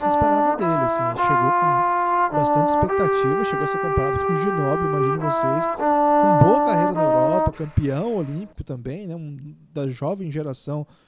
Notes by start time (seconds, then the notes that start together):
0.00 D4
0.58 E4
1.17 F4
2.31 D4
2.88 G4
5.20 E4
5.79 D4
6.94 D#4